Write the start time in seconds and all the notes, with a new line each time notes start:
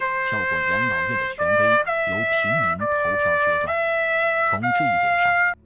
0.00 C5
1.38 D5
1.86 E5
2.79 D5
3.66 E5
4.62 F5